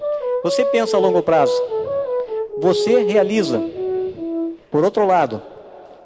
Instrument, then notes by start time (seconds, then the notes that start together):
horn
0.00 D5
0.21 B4
0.42 C#5
0.83 A4
1.28 B4
1.68 A4
1.84 C#5
2.05 B4
2.27 A4
2.49 G#4
3.34 E4
3.72 F#4
4.16 E4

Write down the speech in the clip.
Você pensa a longo prazo. Você realiza. Por outro lado,